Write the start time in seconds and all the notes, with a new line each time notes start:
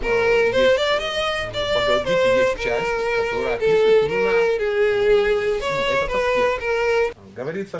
0.02 A#4
0.52 C5
0.77 D5
0.99 D#5
1.53 D5
2.04 C5
2.57 A#4
3.60 A4
4.09 A#4
4.58 G#4
5.60 C#5
6.07 B4
6.60 A#4